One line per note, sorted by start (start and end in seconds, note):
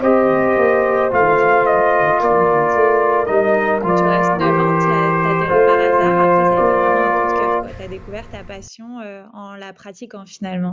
0.00 0.56 C4
0.00 1.10 G4
0.00 2.18 C5
0.00 1.12 D#5
0.56 1.11 A#3
1.10 2.20 A3
1.10 3.26 F4
1.10 1.66 F5
1.66 2.20 D#5
2.18 2.74 A#3
2.18 5.45 A#4
2.18 3.25 D5
2.74 3.28 A3
3.25 3.83 G3
3.25 3.81 D#4
3.25 3.80 D#5
3.83 4.36 F3
3.83 4.37 F4
3.83 4.40 D5
4.36 5.45 E3
4.36 5.48 G4
4.36 6.55 C5
5.45 7.66 F4
5.45 7.09 C5
5.52 6.00 A3
6.00 6.54 F3
6.55 7.68 A#3
6.55 7.65 D5
7.10 7.65 A#4